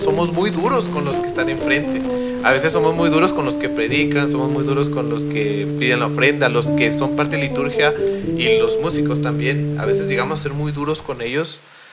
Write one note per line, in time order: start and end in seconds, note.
0.00 0.18 G3
0.18 1.09 F3
1.11 1.34 F4
1.35 1.58 E4
1.60 1.82 D4
1.82 2.04 C4
2.04 2.48 B3
2.48 2.71 C#4
2.71 2.94 A3
2.96 3.87 D4
3.88 6.63 D3
6.65 7.29 D4
7.29 7.50 C#4
7.50 7.73 B3
7.73 7.96 A3
7.98 8.21 G3
8.23 8.43 E3
8.43 8.89 A3
8.90 9.81 D3
9.84 10.30 G3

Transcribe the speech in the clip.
somos muy duros con los que están enfrente. A veces somos muy duros con los que predican, somos muy duros con los que piden la ofrenda, los que son parte de liturgia y los músicos también. A veces llegamos a ser muy duros con ellos